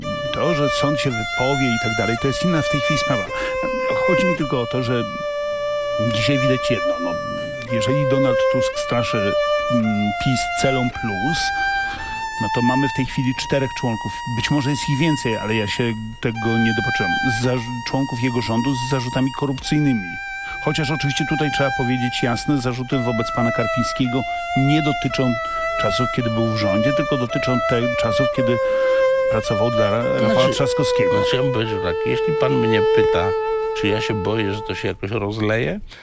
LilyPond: \new Staff \with { instrumentName = "violin" } { \time 4/4 \tempo 4 = 55 d''4 f''4 d''4 c''4 | d''2. c''4 | d''4 f''4 g''4 a''4 | ais''2. g''4 |
ais''2 g''2~ | g''4 e''4 f''4 e''4 | d''4 e''8 d''8 c''4 d''8 c''8 | b'4 a'2. | }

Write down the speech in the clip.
to, że sąd się wypowie i tak dalej, to jest inna w tej chwili sprawa. Chodzi mi tylko o to, że dzisiaj widać jedno. No, jeżeli Donald Tusk straszy mm, PiS celą plus, no to mamy w tej chwili czterech członków. Być może jest ich więcej, ale ja się tego nie dopatrzyłem. członków jego rządu z zarzutami korupcyjnymi. Chociaż oczywiście tutaj trzeba powiedzieć jasne, zarzuty wobec pana Karpińskiego nie dotyczą czasów, kiedy był w rządzie, tylko dotyczą te, czasów, kiedy pracował dla Rafała znaczy, Trzaskowskiego. Znaczy, ja bym powiedział tak, jeśli pan mnie pyta, czy ja się boję, że to się jakoś rozleje,